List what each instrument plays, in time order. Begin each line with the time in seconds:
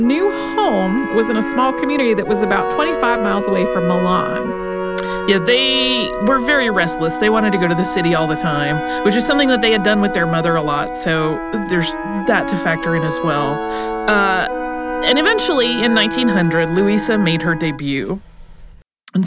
0.00 bassoon C#3, clarinet E4, oboe G#4, flute C#5
1.12 bassoon C#4
1.70 bassoon B3
2.22 bassoon A#3, clarinet F#4, oboe C#5, flute F#5
2.81 flute E5
3.33 bassoon B3, oboe B4, flute D#5
4.43 bassoon F#3, oboe A#4, flute C#5
5.53 bassoon B3, oboe B4, flute D#5
6.40 flute E5
6.66 clarinet D#4, flute F#5
11.12 bassoon E4, clarinet E4, flute G#5
11.67 bassoon D#4
12.23 bassoon C#4, oboe C#5
12.79 bassoon B3
13.33 bassoon A3, flute F#5
14.45 bassoon B3, clarinet D#4, oboe B4
15.56 bassoon E3, clarinet E4, flute G#5
16.67 clarinet D#4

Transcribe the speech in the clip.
new home was in a small community that was about 25 miles away from Milan. Yeah, they were very restless. They wanted to go to the city all the time, which is something that they had done with their mother a lot. So there's that to factor in as well. Uh, and eventually, in 1900, Luisa made her debut. And